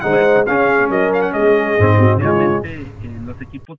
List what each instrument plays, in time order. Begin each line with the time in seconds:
0.00 tuba G#3, trombone D#4, horn C5, trumpet F#5
0.46 tuba C#4, trombone C#4, horn G#4, trumpet F5
0.90 tuba F#3, horn A#4, trumpet D#5
1.13 trumpet F5
1.21 trumpet F#5
1.32 tuba G#3, horn G#4, trumpet D#5
1.78 tuba G#2, trombone C4
1.98 horn F#4
2.16 tuba C#3, trombone G#3, horn F4, trumpet C#5